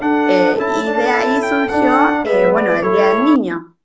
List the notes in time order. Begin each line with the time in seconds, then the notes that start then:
0.00 D4 A4 F#5
0.56 C#4 E4 A5
0.85 D4
1.12 E4
1.42 G5
1.68 D4 F#5
2.23 G#3 B3 B4 E5
2.55 D5
2.81 A3 E4 A4 C#5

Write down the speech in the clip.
y de ahí surgió, bueno, el Día del Niño